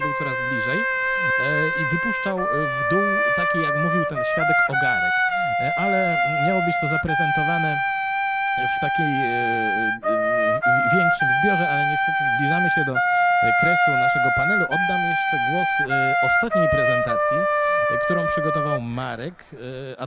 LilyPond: \new Staff \with { instrumentName = "trumpet" } { \time 4/4 \tempo 4 = 102 c''1 | d''2. dis''8 f''8 | fis''4 f''2. | g''1~ |
g''4 dis''4 f''4 g''4~ | g''2 f''2~ | f''4 g''2 f''4 | dis''4 d''2. | }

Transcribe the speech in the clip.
był coraz bliżej e, i wypuszczał w dół taki, jak mówił ten świadek, ogarek. E, ale miało być to zaprezentowane w takiej e, większym zbiorze, ale niestety zbliżamy się do kresu naszego panelu. Oddam jeszcze głos ostatniej prezentacji, którą przygotował Marek, a